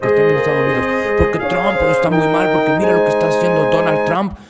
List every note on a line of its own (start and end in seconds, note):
0.00 0.35 G#3
0.00 2.09 G#4
0.00 1.39 C5
0.00 1.39 D#5
0.35 0.69 A#3
0.71 1.03 C4
1.03 1.38 G#3
1.39 2.05 C#4
1.39 1.73 C#5
1.39 2.09 F5
1.73 2.08 C5
2.05 2.75 D#4
2.05 4.15 D#4
2.05 2.78 A#4
2.05 2.81 G5
2.79 4.15 G#3
2.79 4.15 C5
2.79 4.15 G#5